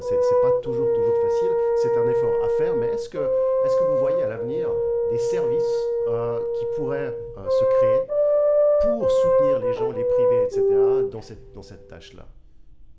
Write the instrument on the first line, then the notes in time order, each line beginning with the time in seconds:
horn
0.00 B4
0.64 A#4
3.13 C5
4.35 A#4
7.44 C5
8.08 D5
8.99 C5
9.60 B4
9.77 A4
9.93 B4
10.51 G4